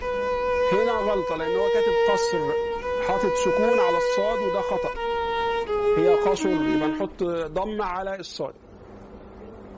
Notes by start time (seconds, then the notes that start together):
0.00 B4
1.38 A#4
2.81 B4
4.95 A#4
5.66 G#4
6.38 D#4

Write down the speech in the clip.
هنا غلطة لأن هو كاتب قصر حاطط سكون على الصاد وده خطأ. هي قصر يبقى نحط ضم على الصاد.